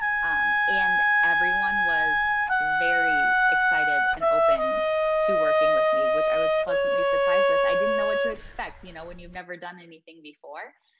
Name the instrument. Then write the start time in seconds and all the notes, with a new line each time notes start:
clarinet
0.00 G#5
2.48 F#5
4.20 E5
4.56 D#5
6.67 C#5